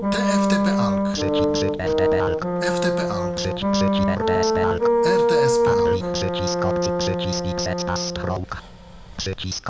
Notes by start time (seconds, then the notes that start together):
0.00 G3
1.15 D3
1.82 D#3
2.40 F3
3.60 G3
4.17 A3
4.78 A#3
5.99 F3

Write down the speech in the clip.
TFTP ALK. Przycisk, przycisk, FTP alk. FTP ALK. Przycisk, przycisk, RTSP alk. RTSP ALK. Przycisk opcji, przycisk XS stroke. Przycisk